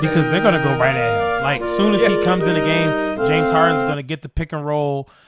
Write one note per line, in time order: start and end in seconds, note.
0.00 0.78 D#3
0.00 1.58 A#4
0.00 1.19 D#5
0.00 0.78 G5
0.78 1.97 A#3
0.78 1.57 F5
1.19 1.38 D5
1.40 1.60 C5
1.58 2.37 F4
1.58 3.16 A#4
1.58 2.38 D5
2.00 2.37 G#3
2.37 3.16 G3
2.37 3.17 D#4
2.37 3.17 D#5
3.16 3.94 A3
3.16 3.94 C4
3.16 3.94 C5
3.16 3.94 F5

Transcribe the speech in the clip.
because then. they're gonna go right at him. Like soon as Yeah. he comes in the game, James Harden's gonna get the pick and roll